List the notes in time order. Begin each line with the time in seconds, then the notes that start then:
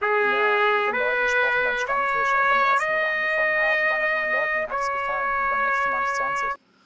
0.01 G#4
0.92 B4
1.87 C#5
2.79 D#5
4.70 C#5